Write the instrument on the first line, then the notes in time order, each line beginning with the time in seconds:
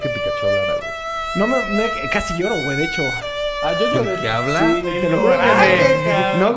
violin
0.00 D5
0.81 E5
2.40 F#5
3.21 D5
4.03 E5
4.83 C5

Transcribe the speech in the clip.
que Pikachu hablara, güey. No me, me- casi lloro, güey, de hecho. Ah, yo lloré. Porque habla. Sí, te lo juro que me, no